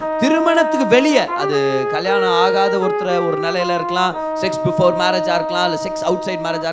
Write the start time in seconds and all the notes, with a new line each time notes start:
0.00 D#4
1.27 F4
1.40 G4
1.52 G#4
2.04 A#4
2.81 G#4
3.08 G4
3.58 F4
4.13 D#4